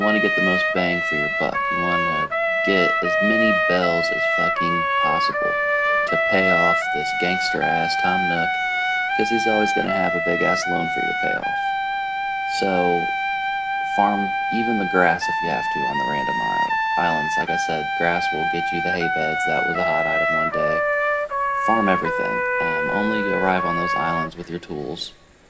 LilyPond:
\new Staff \with { instrumentName = "trumpet" } { \time 4/4 \tempo 4 = 79 dis''4 e''4 cis''4 e''4 | dis''4 e''4 cis''4 d''4 | e''4 fis''4 g''4 fis''4 | g''4 e''4 fis''4 g''4~ |
g''1 | a''4 ais''4 a''4 g''4~ | g''4 fis''4 e''4 d''4 | cis''4 b'2 cis''4 | }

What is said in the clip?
want to get the most bang for your buck. You want to get as many bells as fucking possible to pay off this gangster ass Tom Nook because he's always going to have a big ass loan for you to pay off. So, farm even the grass if you have to on the random islands. Like I said, grass will get you the hay beds. That was a hot item one day. Farm everything. Um, only arrive on those islands with your tools